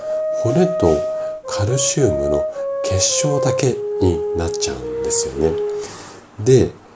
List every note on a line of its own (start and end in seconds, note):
0.00 1.40 D#5
1.43 1.67 C5
1.67 1.95 C#5
1.97 2.53 D#5
2.53 3.08 C#5
3.08 3.64 C5
3.64 4.76 G#4
4.79 5.32 A#4
5.32 5.88 G#4